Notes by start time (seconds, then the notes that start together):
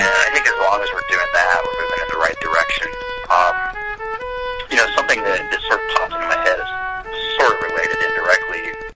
0.00 A#4
0.23 G#4
0.46 A#4
0.71 B4
0.94 C#5
1.41 B4
2.34 C#5
2.80 B4
3.28 F#4
3.73 G#4
3.98 A4
4.18 B4
4.69 G#4
5.15 A4
5.36 G#4
5.62 A4
6.09 E4
6.56 F#4
7.04 A4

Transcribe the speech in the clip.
and I think as long as we're doing that, we're moving in the right direction. Um, you know, something that, that sort of popped into my head is sort of related indirectly,